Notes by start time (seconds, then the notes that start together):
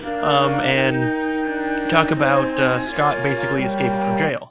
0.00 A#3 D4 A#4 F5
0.73 D#4 G5
1.47 D4
2.15 C4 C5 G#5
2.86 A#3 F4 C#5
3.57 G3 A#3 G5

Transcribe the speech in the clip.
um, and talk about uh, Scott basically escaping from jail.